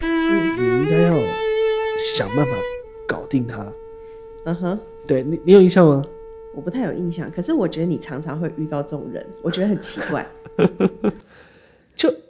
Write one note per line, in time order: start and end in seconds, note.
0.01 0.57 E4
0.57 0.83 F#4
0.83 1.11 G#4
1.12 2.25 A4
2.27 2.82 B4
2.82 11.20 A4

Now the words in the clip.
嗯，你应该要想办法搞定它。嗯哼，对你，你有印象吗？我不太有印象，可是我觉得你常常会遇到这种人，我觉得很奇怪。就